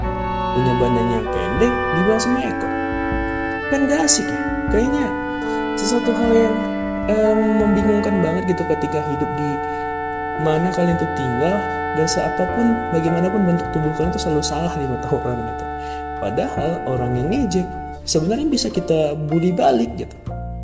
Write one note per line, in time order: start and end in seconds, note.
0.00 1.22 F#3
0.00 2.40 F#4
0.00 1.22 C#5
0.00 1.20 A5
1.22 2.42 B3
1.22 2.42 D5
1.22 3.62 G5
2.41 3.60 C#4
2.41 3.60 E4
2.41 4.82 A4
3.60 7.20 D4
3.60 4.20 D4
3.60 6.00 F#5
4.22 4.82 C#4
4.82 5.40 B3
4.82 7.22 B4
5.40 6.00 A3
6.00 7.21 G3
6.00 8.40 E5
7.21 8.39 A3
7.21 8.40 C#4
7.21 18.03 A4
8.39 17.99 D3
8.39 18.00 D4
8.39 18.01 F#5